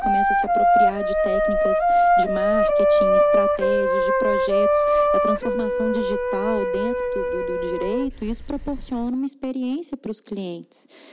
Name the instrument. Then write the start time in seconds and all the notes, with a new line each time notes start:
flute
0.00 G5
0.46 F5
0.92 D#5
1.80 F5
2.25 D#5
2.68 D5
3.59 C5
4.48 D5
5.41 B4